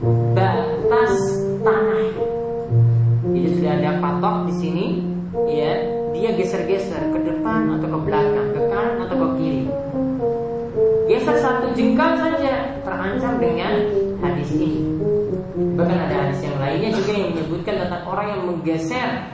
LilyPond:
\new Staff \with { instrumentName = "tuba" } { \time 4/4 \tempo 4 = 112 ais,4 ais8 a8 g4 a4 | ais4 ais,4 f2~ | f2 ais2~ | ais4 dis'4 dis4 gis4 |
ais4 c'4 cis'8 c'8 ais4 | a4 ais4 c'4 cis'4~ | cis'8 c'8 ais8 gis8 g8 f8 dis4 | gis8 fis8 f4 fis4 cis4 | }